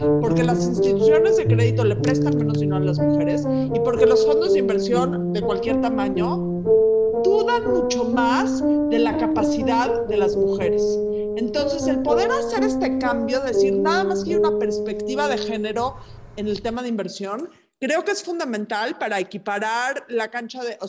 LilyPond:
\new Staff \with { instrumentName = "tuba" } { \time 4/4 \tempo 4 = 122 d8 e8 f8 g8 a4 a,4 | d2 d'4 c'8 ais8 | a4 g4 f4 ais8 c'8~ | c'8 f4 a4 ais4 b8~ |
b8 c'4 d'4 dis'8 d'8 c'8 | ais8 gis8 g8 gis2 cis'8 | c'8 ais4 c'4 cis'4 g8~ | g4 gis2. | }